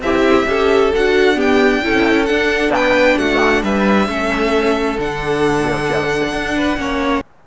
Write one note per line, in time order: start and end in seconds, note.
0.00 0.45 C4
0.00 0.47 E4
0.00 0.47 G4
0.00 0.92 E5
0.46 0.92 C#4
0.46 0.92 G4
0.46 1.36 A4
0.95 1.85 D4
0.95 1.35 F#4
0.95 1.40 F#5
1.35 1.80 B3
1.35 1.81 G4
1.35 2.25 G5
1.82 2.30 C#4
1.82 2.27 E4
1.82 2.73 A4
2.25 4.08 D4
2.25 2.69 D4
2.25 2.70 F#5
2.69 3.14 B3
2.69 3.18 B4
2.69 3.18 G5
3.18 3.63 A3
3.18 3.62 F#4
3.18 3.63 F#5
3.62 4.07 G3
3.62 4.08 B4
3.62 4.99 E5
4.07 4.97 A3
4.07 4.98 C#4
4.07 6.56 A4
4.98 6.33 D3
4.98 6.77 D4
4.98 7.21 F#5
6.33 6.77 D4
6.56 6.78 B4
6.77 7.21 A#3
6.77 7.21 C#4
6.77 7.21 C#5